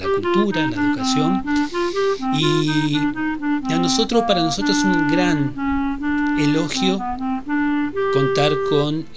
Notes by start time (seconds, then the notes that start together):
0.02 G4
0.22 F4
0.49 D#4
0.73 D4
0.96 C4
1.43 D4
1.71 F4
1.92 G4
2.18 C4
2.40 F4
2.64 D#4
2.90 D4
3.12 D#4
3.38 D4
3.60 C4
4.09 A#3
4.57 D4
5.53 C#4
5.98 D4
6.72 C4
6.95 B3
7.17 C4
7.46 D4
7.92 G4